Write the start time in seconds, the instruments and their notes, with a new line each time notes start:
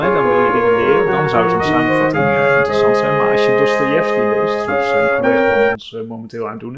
0.00 tuba C#4, trombone F4, horn G#4, trumpet C#5
0.23 tuba B3
0.52 tuba A#3, horn A#4
0.80 tuba G#3
1.06 tuba F#3, trombone F#4
1.33 tuba F3
1.59 tuba D#3, trumpet D#5
1.87 horn C5
2.13 tuba C#3, trombone G#4, horn C#5, trumpet F5
2.67 tuba G#3, horn C5, trumpet D#5
4.67 tuba C#4, horn C#5, trumpet F5
5.21 tuba C4, trombone A#4, trumpet G5
5.48 tuba A#3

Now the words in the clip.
Hè, dan wil je dingen leren. Dan zou zo'n samenvatting eh, interessant zijn. Maar als je Dostoevsky leest, zoals een collega van ons eh, momenteel aan het doen